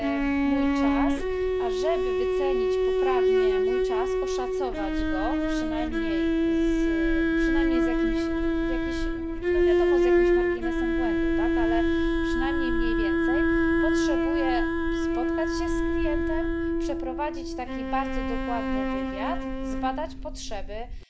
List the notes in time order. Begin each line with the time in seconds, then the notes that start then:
0.00 C#4
1.19 F#4
4.73 D#4
5.91 E4
9.41 F4
10.60 E4
17.65 C4